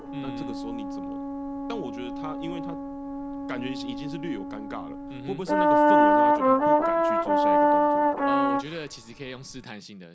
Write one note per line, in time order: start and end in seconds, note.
0.00 5.45 C#4
5.48 6.39 D4
6.39 6.60 C4
6.60 6.81 D4
6.81 7.26 E4
7.26 8.17 D4
8.18 8.64 C#4